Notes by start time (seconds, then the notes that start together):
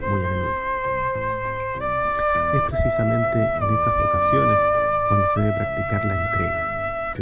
0.01 C5
1.80 D5
2.71 E5
3.60 D5
5.36 E5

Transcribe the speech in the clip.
muy a menudo. Es precisamente en esas ocasiones cuando se debe practicar la entrega, si